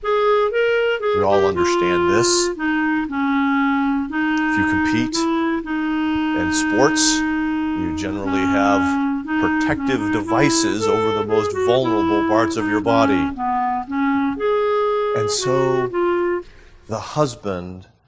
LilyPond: \new Staff \with { instrumentName = "clarinet" } { \time 4/4 \tempo 4 = 117 gis'4 ais'4 gis'8 g'8 f'4~ | f'4 dis'4 cis'2 | dis'2 e'4 dis'4~ | dis'1 |
cis'2 dis'4 cis'8 dis'8 | e'4 a'4 gis'8 fis'8 e'4~ | e'8 dis'8 cis'4 b4 cis'4 | gis'2 fis'4 f'4 | }